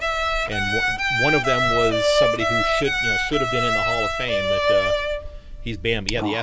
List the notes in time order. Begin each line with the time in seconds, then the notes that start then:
0.00 E5
0.51 F#5
0.98 G5
1.43 E5
1.90 D5
2.38 E5
2.84 F#5
3.32 E5
4.28 D5